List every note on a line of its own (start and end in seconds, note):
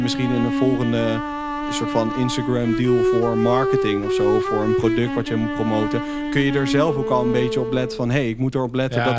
0.00 0.80 C#4
0.80 2.61 D4
2.64 2.84 E4
2.84 3.22 F#4
3.22 4.02 G4
4.03 4.43 F#4
4.43 4.61 G4
4.61 4.82 F#4
4.82 5.02 E4
5.03 5.23 C#4
5.25 6.45 D4
6.45 6.85 C#4
6.85 8.06 A3